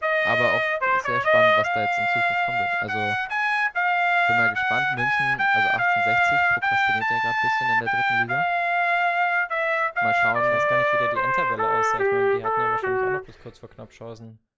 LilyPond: \new Staff \with { instrumentName = "trumpet" } { \time 4/4 \tempo 4 = 145 dis''2 c''8 cis''8 dis''4 | f''2. fis''4 | gis''4 f''2 fis''4 | gis''4 g''4 f''2 |
g''4 a''2 g''4 | f''2. e''4 | f''4 d''2 c''4 | a'4 g'4 a'4 fis'4 | }